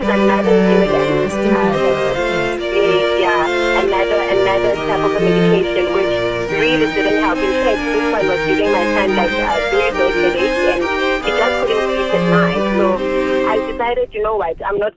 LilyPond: <<
  \new Staff \with { instrumentName = "violin" } { \time 4/4 \tempo 4 = 139 d''1 | dis''4 f''4 d''4. dis''8 | f''4 d''2 dis''4~ | dis''4 d''2 g''4~ |
g''4 gis''2 g''4 | gis''4 g''4 f''4 g''4 | gis''4 g''4 f''4 dis''8 d''8~ | d''2 c''2 | }
  \new Staff \with { instrumentName = "violin" } { \time 4/4 b'4 a'8 b'8 c''4 b'4 | c''2 ais'2 | c''4 ais'2. | a'4 ais'2.~ |
ais'4 c''4 ais'2 | c''4 ais'8 c''8 d''8 c''8 ais'4 | c''4 ais'8 c''8 d''4 c''4~ | c''4 b'4 g'2 | }
  \new Staff \with { instrumentName = "viola" } { \time 4/4 g'4 a'4 g'8 fis'8 g'4~ | g'4 f'2.~ | f'2. g'4 | f'2. dis'4~ |
dis'2 d'4 dis'4~ | dis'2 ais'8 gis'8 g'8 f'8 | dis'8 f'8 g'4 gis'8 g'4. | gis'4 g'8 f'8 dis'2 | }
  \new Staff \with { instrumentName = "cello" } { \time 4/4 g4 fis4 d4 g4 | c'8 ais8 a4 ais2 | a4 ais4 ais,4 dis4 | f4 ais4 ais,4 dis4 |
dis'4 c'4 ais4 dis4 | gis4 g8 gis8 ais4 dis'8 d'8 | c'8 d'8 dis'4 b4 c'4 | f4 g4 c'2 | }
>>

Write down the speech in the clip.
is another stimulant. A stimulant, uh, rather, yes. Yes, yeah, another another type of a medication which really didn't help. In fact, this one was giving my son like uh, very bad headaches, and he just couldn't sleep at night. So. I decided, you know what, I'm not